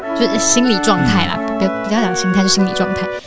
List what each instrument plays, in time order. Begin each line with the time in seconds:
0.00 double bass C#4, saxophone E4, trumpet A4, clarinet E5
0.63 double bass D4, saxophone D4, clarinet F#5
1.28 double bass A3, saxophone C#4, clarinet E5
1.60 trumpet B4
1.91 double bass A#3, saxophone F#4, trumpet C#5, clarinet F#5
2.56 double bass B3, trumpet B4, clarinet D5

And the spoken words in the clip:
就是心理状态啦，比比较讲心态，就心理状态。